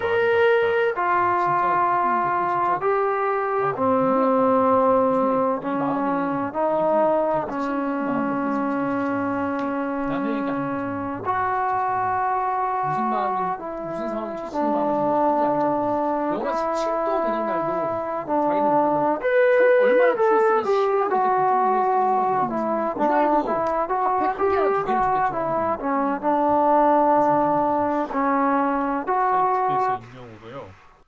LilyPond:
\new Staff \with { instrumentName = "trombone" } { \time 4/4 \tempo 4 = 64 ais'4 f'2 g'4 | c'2 cis'4 dis'4 | cis'1 | fis'2~ fis'8 e'4 d'8~ |
d'4. e'2 d'8~ | d'8 b'4 a'8 g'8 fis'4. | e'8 d'8 e'8 fis'8 g'8 fis'8 e'8 cis'8 | d'2 cis'4 fis'4 | }